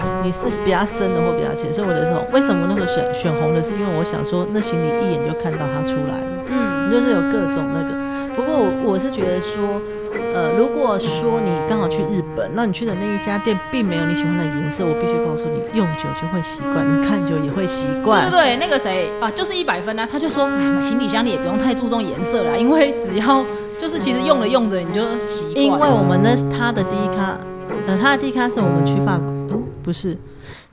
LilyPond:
\new Staff \with { instrumentName = "double bass" } { \time 4/4 \tempo 4 = 65 fis8 gis8 ais4 b8 cis'8 b8 ais8 | gis4 ais4 c'4 cis'4~ | cis'4 c'4 gis4 ais4 | dis2 dis'4 d'4 |
ais4 dis'4 cis'4 c'4 | gis2 cis'4 c'4 | ais4 gis4 fis4 gis4 | cis4 fis4 gis4 cis4 | }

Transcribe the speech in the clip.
你是比较深的或比较浅，所以我的时候为什么我那时候选选红的，是因为我想说那行李一眼就看到它出来了，嗯，就是有各种那个。不过我我是觉得说，呃，如果说你刚好去日本，那你去的那一家店并没有你喜欢的颜色，我必须告诉你，用久就会习惯，你看久也会习惯。对对对，那个谁啊，就是一百分呢，他就说啊，买行李箱你也不用太注重颜色啦，因为只要就是其实用了用着你就习惯。因为我们那他的第一卡。呃，他的第一卡是我们去法国，嗯，不是。